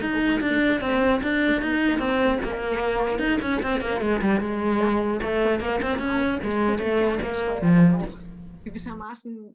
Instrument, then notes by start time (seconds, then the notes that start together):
cello
0.00 D#4
0.40 D4
0.80 C4
1.22 D4
1.61 D#4
1.99 C4
2.43 A#3
3.18 D#4
3.41 C#4
3.62 C4
3.80 A#3
4.01 G#3
4.21 G3
4.40 G#3
5.22 A3
5.59 A#3
5.81 C4
5.98 C#4
6.43 G#3
6.78 A3
7.22 A#3
7.61 F3